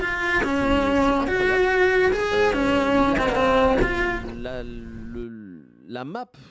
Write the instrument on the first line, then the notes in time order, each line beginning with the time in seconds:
cello
0.00 F4
0.43 C#4
1.27 F#4
2.12 G#4
2.53 C#4
3.18 C4
3.28 A#3
3.35 C4
3.82 F4